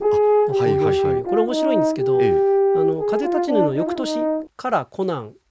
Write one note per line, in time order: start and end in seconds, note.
0.00 0.50 G#4
0.50 1.24 G4
1.25 1.48 F4
1.48 1.97 D#4
1.97 2.96 G4
2.98 3.23 G#4
3.23 3.47 F4
3.47 3.72 D4
3.74 3.86 D#4
3.86 3.95 F4
3.95 4.45 D#4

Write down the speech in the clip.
あのはい興行収入、はいはいこれ面白いんですけど、ええ。あの風立ちぬの翌年からコナン